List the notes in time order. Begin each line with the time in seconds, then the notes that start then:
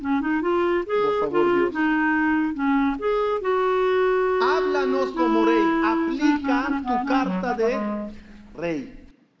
0.00 C#4
0.21 D#4
0.41 F4
0.85 G#4
1.31 F4
1.71 D#4
2.54 C#4
2.98 G#4
3.41 F#4
5.14 E4
6.16 D4
6.40 C#4
6.62 D#4
6.68 C#4
6.83 B3
7.03 C#4
7.23 F#3
7.44 B3
7.59 A3
7.68 G#3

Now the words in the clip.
por favor Dios. Háblanos como rey, aplica tu carta de rey.